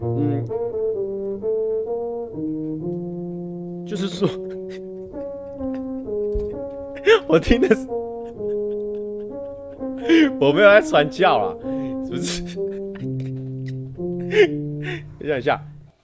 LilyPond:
\new Staff \with { instrumentName = "tuba" } { \time 4/4 \tempo 4 = 129 ais,4 ais8 a8 g4 a4 | ais4 dis4 f2~ | f4 fis2 cis'4 | c'4 gis4 cis'2 |
c'4 ais4 gis2 | cis'4 c'8 ais8 c'8 d'8 dis'8 c'8 | gis8 ais8 c'4 f4 g4 | c2 f4 d4 | }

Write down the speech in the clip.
嗯，就是说，我听的是，我没有在传教啊，是不是？你想一下，